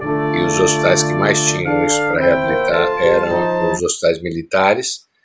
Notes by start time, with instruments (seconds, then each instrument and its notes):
0.00 tuba D3, trombone A3, horn F4, trumpet D5
1.64 tuba D4, trombone D4, horn A4, trumpet F5
2.16 tuba C4, trombone E4, horn C5, trumpet G5
2.47 tuba A#3
2.72 tuba A3, trombone F4, trumpet A5
3.01 tuba G3, horn A#4
3.24 trombone D#4, horn C5
3.30 tuba F3